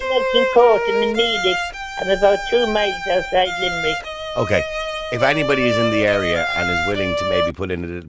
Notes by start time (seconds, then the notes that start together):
0.00 C5
0.57 A#4
1.14 F5
1.73 G5
3.44 F5
4.04 D#5
5.18 D5
6.07 D#5
6.35 F5
6.95 D5